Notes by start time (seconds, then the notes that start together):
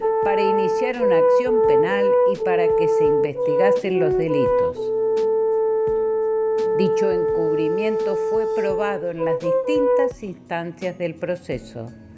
0.01 A4
0.97 B4
1.45 A4
1.88 B4
2.38 A4
3.35 B4
3.83 F#4
4.26 B4
4.75 A4
9.16 B4
9.42 C5
9.64 B4